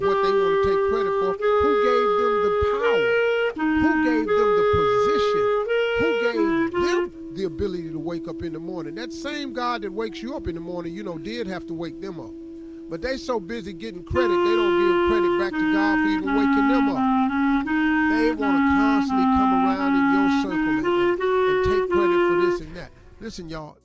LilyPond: \new Staff \with { instrumentName = "clarinet" } { \time 4/4 \tempo 4 = 85 g'2 gis'2 | ais'4 dis'4 gis'2 | ais'4 e'8 f'8 e'2~ | e'1~ |
e'1 | f'2 dis'4 cis'4 | c'8 cis'8 dis'4 cis'4 c'4 | cis'4 dis'8 f'8 fis'4 f'4 | }